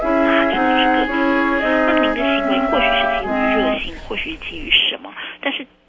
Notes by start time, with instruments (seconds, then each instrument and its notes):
0.00 bassoon C#4, clarinet E4, oboe G#4, flute E5
0.51 bassoon C4, clarinet D#4, flute F#5
1.07 bassoon C#4, clarinet E4, flute C#5
1.60 bassoon C4, clarinet D#4, flute D#5
2.17 clarinet C#4, bassoon C#4, flute E5
2.42 clarinet C4
2.69 bassoon C#3, clarinet A#3, oboe G4
3.22 bassoon G#3, clarinet C4, oboe G#4, flute D#5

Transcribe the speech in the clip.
那他真的就是个资。那您的行为或许是基于热心，或许是基于什么，但是。